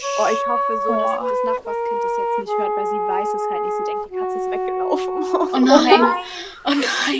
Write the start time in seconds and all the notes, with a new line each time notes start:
0.00 C#5
1.19 B4
1.64 A#4
2.44 G#4
4.08 F#4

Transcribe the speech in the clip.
oh, ich hoffe so, Boah. dass das Nachbarskind das jetzt nicht hört, weil sie weiß es halt nicht. Sie denkt, die Katze ist weggelaufen. Oh nein. Nein. Oh nein.